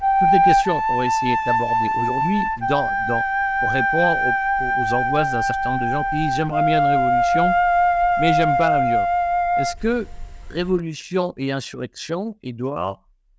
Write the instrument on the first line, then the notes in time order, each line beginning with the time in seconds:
flute
0.00 G5
0.63 A5
2.60 G5
6.50 F5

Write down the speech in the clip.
Toutes les questions qu'on va essayer d'aborder aujourd'hui pour répondre aux, angoisses d'un certain nombre de gens qui disent j'aimerais bien une révolution, mais j'aime pas la violence. Est-ce que révolution et insurrection, Edouard,